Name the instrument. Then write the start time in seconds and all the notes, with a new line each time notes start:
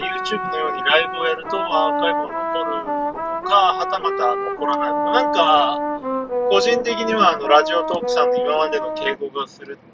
trombone
0.00 F#4
1.45 E4
1.70 D4
2.28 E4
2.85 D4
3.15 E4
3.42 F#4
4.02 G4
4.58 D4
6.00 C4
6.27 B3
6.84 E4
7.41 D#4
7.97 B3
8.59 D#4